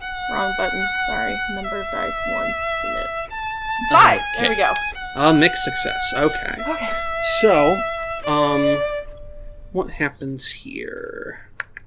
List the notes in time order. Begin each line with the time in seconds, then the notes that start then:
0.00 F#5
1.63 E5
3.30 A5
4.10 G#5
4.95 F#5
6.58 E5
8.23 D5